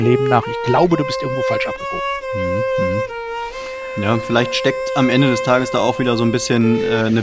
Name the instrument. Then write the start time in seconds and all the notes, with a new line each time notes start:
violin
0.00 G#4
0.41 A#4
0.89 C5
1.78 C#5
2.21 C5
3.07 A#4
3.51 C5
6.61 A4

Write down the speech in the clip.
Leben nach. Ich glaube, du bist irgendwo falsch abgebogen. Mhm. Ja, vielleicht steckt am Ende des Tages da auch wieder so ein bisschen äh, eine